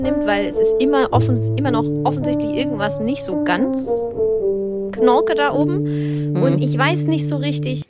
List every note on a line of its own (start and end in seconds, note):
0.03 0.54 D4
0.54 1.09 A3
1.12 1.64 A2
1.64 2.19 D3
2.21 2.76 D4
2.76 3.30 C#4
3.30 3.56 D4
3.56 3.84 C4
3.86 4.14 A#3
4.16 4.39 A3
4.39 4.94 G3
4.97 5.50 A3
5.50 7.82 D3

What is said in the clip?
nimmt, weil es ist immer, offens immer noch offensichtlich irgendwas nicht so ganz Knorke da oben. Und ich weiß nicht so richtig,